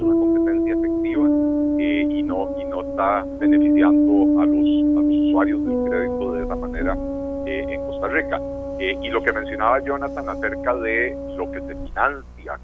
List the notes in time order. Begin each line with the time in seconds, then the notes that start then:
0.00 E4
1.13 D4
2.27 C#4
3.39 D4
5.65 B3
6.80 C#4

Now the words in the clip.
una competencia efectiva eh, y no y no está beneficiando a los a los usuarios del crédito de esa manera eh, en Costa Rica. y lo que mencionaba Jonathan acerca de lo que se financia